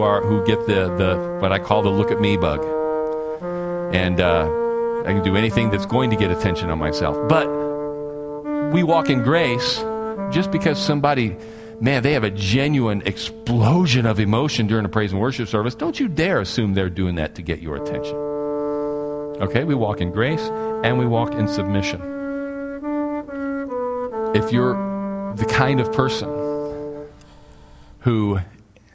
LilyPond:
\new Staff \with { instrumentName = "bassoon" } { \time 4/4 \tempo 4 = 71 ais4 f4 ais4 dis4 | f4 ais4 a8 g8 a4 | d2 d'8 cis'8 b8 a8 | g4 a2.~ |
a1~ | a4 d2. | a4 d'4 cis'4 d'8 cis'8 | b8 a8 g4 a4 d4 | }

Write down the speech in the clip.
are who get the, the what i call the look at me bug. And uh, i can do anything that's going to get attention on myself. But we walk in grace just because somebody man, they have a genuine explosion of emotion during a praise and worship service, don't you dare assume they're doing that to get your attention. Okay, we walk in grace and we walk in submission. If you're the kind of person who